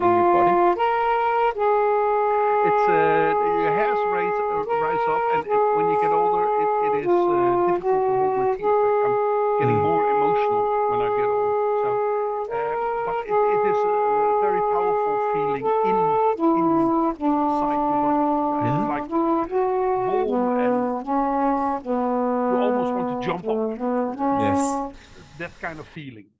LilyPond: \new Staff \with { instrumentName = "saxophone" } { \time 4/4 \tempo 4 = 77 f'4 ais'4 gis'2~ | gis'2 ais'4 gis'4~ | gis'4 f'4 fis'4 gis'4~ | gis'1 |
ais'4 gis'2. | a'4 e'4 d'2~ | d'8 e'8 fis'4 b4 cis'4 | b2 a8 b8 cis'4 | }